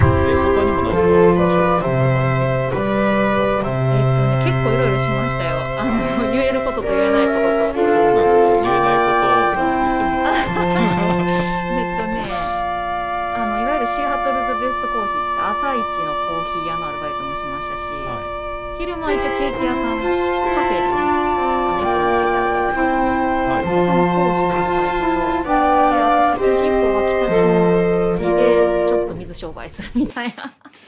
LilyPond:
<<
  \new Staff \with { instrumentName = "flute" } { \time 4/4 \tempo 4 = 66 c''4. d''8 e''4 d''4 | e''2.~ e''8 d''8 | e''8 f''4 g''2 a''8~ | a''4. f''2~ f''8 |
ais''1~ | ais''2 a''2 | g''2 a''2 | g''8 f''8 dis''2 d''4 | }
  \new Staff \with { instrumentName = "viola" } { \time 4/4 g'4 a'8 b'8 c''4 b'4 | c''2.~ c''8 ais'8~ | ais'8 a'4 d''4 c''4.~ | c''4. d''2~ d''8~ |
d''1~ | d''4 c''2 d''4~ | d''4 c''2. | d''4 c''2 ais'4 | }
  \new Staff \with { instrumentName = "saxophone" } { \time 4/4 e'4 f'4 g'2~ | g'1~ | g'8 f'2 e'4 f'8~ | f'1~ |
f'1~ | f'4 g'8 e'8 f'2~ | f'4 e'4 f'4. e'8 | d'4 g'4 a'4 f'4 | }
  \new Staff \with { instrumentName = "double bass" } { \time 4/4 c'4 f4 c4 g4 | c2~ c8 c'4 cis'8~ | cis'8 d'8 c'8 ais4 c'4 f8~ | f4. ais2~ ais8~ |
ais1~ | ais4 e'8 c'8 f'8 e'8 d'8 c'8 | ais4 c'4 f4 f'4 | b4 c'4 f4 ais4 | }
>>